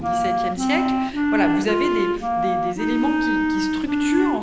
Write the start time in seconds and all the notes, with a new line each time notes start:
0.00 A#3
0.56 C4
1.13 D4
1.65 F4
2.19 A#3
2.75 D#4
3.84 D4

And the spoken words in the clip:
XVIIe siècle. Voilà, vous avez des, éléments qui, structurent en